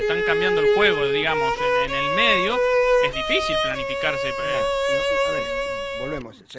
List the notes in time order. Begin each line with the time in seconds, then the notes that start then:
0.00 G#4
1.26 A#4
1.56 B4
1.88 C#5
2.49 B4
3.12 D#5
3.73 C#5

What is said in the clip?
están cambiando el juego, digamos, en, el medio, es difícil planificarse. Eh. a ver, volvemos.